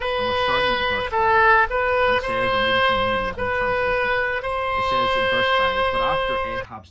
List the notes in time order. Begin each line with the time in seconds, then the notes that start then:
0.00 B4
1.11 A4
1.70 B4
2.22 C5
3.37 B4
4.42 C5